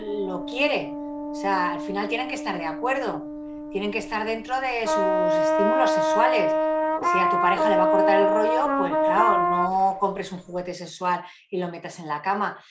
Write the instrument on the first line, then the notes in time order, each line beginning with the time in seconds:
trombone
0.00 D4
4.85 D#4
7.03 F4
7.57 D#4
8.65 C#4
8.90 D#4
9.16 F4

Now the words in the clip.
lo quiere. O sea, al final tienen que estar de acuerdo, tienen que estar dentro de sus estímulos sexuales si a tu pareja le va a cortar el rollo, pues claro, no compres un juguete sexual y lo metas en la cama.